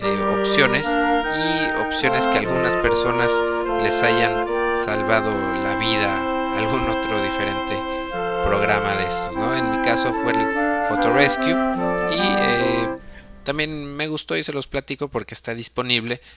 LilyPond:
<<
  \new Staff \with { instrumentName = "flute" } { \time 4/4 \tempo 4 = 148 d''2 f''4 g''4~ | g''4 f''4 dis''4 d''4~ | d''4 f''2 g''4~ | g''1~ |
g''1 | f''2. g''4~ | g''4 a''4 f''2 | e''4 d''2 c''4 | }
  \new Staff \with { instrumentName = "oboe" } { \time 4/4 ais'1~ | ais'4 c''4 a'4 ais'4~ | ais'4 c''2 d''4 | c''1~ |
c''1~ | c''1~ | c''4 a'2 g'4~ | g'4 a'4 g'2 | }
  \new Staff \with { instrumentName = "clarinet" } { \time 4/4 g'2 d'4 dis'4~ | dis'4 c'4 f'2~ | f'1~ | f'4 e'2.~ |
e'1 | a'2. e'4~ | e'2 d'2 | c'4. b16 a16 b4 e'4 | }
  \new Staff \with { instrumentName = "bassoon" } { \time 4/4 g2 ais4 dis'4~ | dis'4 a4 f4 ais4~ | ais4 a2 ais4 | c'1~ |
c'1 | f2. c'4~ | c'4 cis'4 d'4 b4 | c'4 f4 g4 c4 | }
>>